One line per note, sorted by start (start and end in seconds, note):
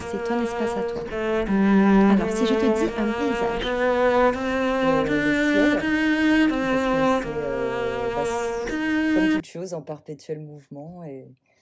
0.00 1.05 A#3
1.10 1.46 A3
1.48 2.17 G3
2.17 2.88 A3
2.88 3.61 A#3
3.62 4.34 B3
4.34 5.06 C4
5.07 5.79 D4
5.80 6.49 D#4
6.49 7.22 C4
7.22 8.67 A#3
8.69 9.40 D#4